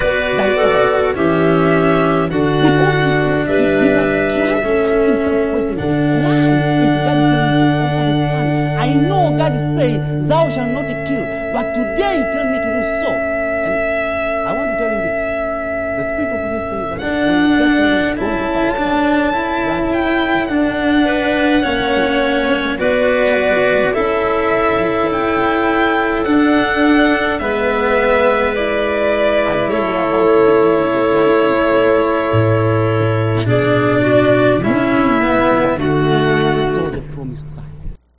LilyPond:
<<
  \new Staff \with { instrumentName = "violin" } { \time 4/4 \tempo 4 = 52 d''4 e''4 fis''4 e''4~ | e''4 fis''2.~ | fis''4 e''2.~ | e''2~ e''8. fis''4 a''16~ |
a''4~ a''16 g''8 fis''2 d''16~ | d''8. e''4 g''4 fis''4 e''16~ | e''8. d''4 cis''2~ cis''16~ | cis''4 d''4 e''4 fis''4 | }
  \new Staff \with { instrumentName = "clarinet" } { \time 4/4 b'8 a'8 g'4 fis'4 b'4 | a'1~ | a'1~ | a'1~ |
a'2~ a'16 b'8 cis''4 b'16~ | b'8. a'2. b'16~ | b'4.~ b'16 a'2~ a'16~ | a'4 gis'8 fis'8 e'4 fis'4 | }
  \new Staff \with { instrumentName = "cello" } { \time 4/4 fis'4 cis'4 d'2 | cis'4 d'2.~ | d'4 cis'2.~ | cis'2~ cis'8. d'4 e'16~ |
e'16 d'8 e'4 d'4 cis'4 fis'16~ | fis'8. e'2 d'4 b16~ | b8. e'2.~ e'16~ | e'4 d'4 cis'8 b8 a4 | }
  \new Staff \with { instrumentName = "tuba" } { \time 4/4 b4 e4 d4 g4 | a4 d2.~ | d4 a2.~ | a2~ a8. d'4 cis'16~ |
cis'4.~ cis'16 d'4 ais4 b16~ | b8. cis'2 d'4 gis16~ | gis4.~ gis16 a2~ a16 | a,4 b,4 cis4 d4 | }
>>